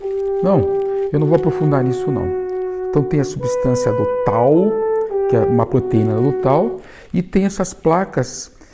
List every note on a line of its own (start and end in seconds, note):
0.00 1.13 G4
1.13 3.39 F#4
3.39 4.52 B4
4.53 5.09 A4
5.09 5.66 G4
5.68 6.81 F#4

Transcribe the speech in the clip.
Não, eu não vou aprofundar nisso não. Então tem a substância do tal, que é uma proteína do tal, e tem essas placas